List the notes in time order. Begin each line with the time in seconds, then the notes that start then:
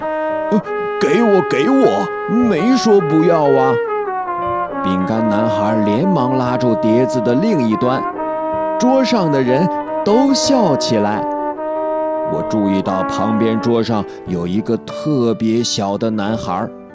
0.00 D#4
0.64 G#4
2.57 F#4
2.99 G#4
3.44 A#4
3.87 G#4
4.06 F#4
4.26 F4
4.70 C#4
5.15 D#4
6.01 D4
6.43 D#4
7.70 F4
8.16 D#4
9.45 D4
9.85 D#4
10.10 D4
10.27 D#4
11.13 D4
11.55 D#4
12.88 C#4